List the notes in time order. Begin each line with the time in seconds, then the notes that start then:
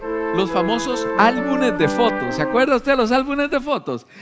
0.00 A3 E4 A4 C5
0.45 E3 G#4 B4
0.88 A3 A4 C5
1.14 G3
1.34 F#3 D4 D5
1.77 G3 G4 B4
2.23 C3 D#4 C5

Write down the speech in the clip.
los famosos álbumes de fotos. ¿Se acuerda usted de los álbumes de fotos?